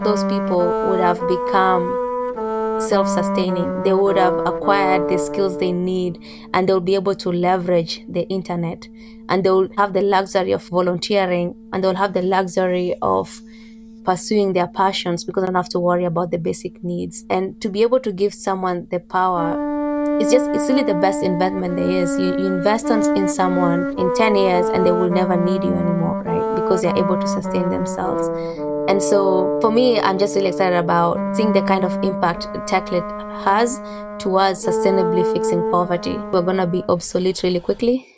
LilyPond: \new Staff \with { instrumentName = "bassoon" } { \time 4/4 \tempo 4 = 52 g8 a8 b4 a8 g8 fis8 e8 | d4 a2.~ | a1~ | a1~ |
a8. d'2 cis'4 d'16~ | d'16 cis'8 b8 a8 g4 a8 g8 fis16~ | fis16 e8 d2~ d16 g4 | gis2 a4 gis4 | }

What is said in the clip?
those people would have become self sustaining. They would have acquired the skills they need and they'll be able to leverage the internet and they'll have the luxury of volunteering and they'll have the luxury of pursuing their passions because they don't have to worry about the basic needs. And to be able to give someone the power it's just it's really the best investment there is you, you invest in someone in 10 years and they will never need you anymore right because they're able to sustain themselves and so for me i'm just really excited about seeing the kind of impact techlit has towards sustainably fixing poverty. We're going to be obsolete really quickly